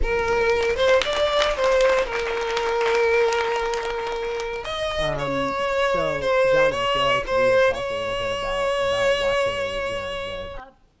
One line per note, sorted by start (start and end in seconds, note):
0.02 0.75 A#4
0.75 1.01 C5
1.04 1.55 D5
1.55 2.05 C5
2.05 4.63 A#4
4.63 5.15 D#5
5.18 6.21 C#5
6.21 6.71 C5
6.71 7.23 C#5
7.26 7.73 C5
7.73 10.58 C#5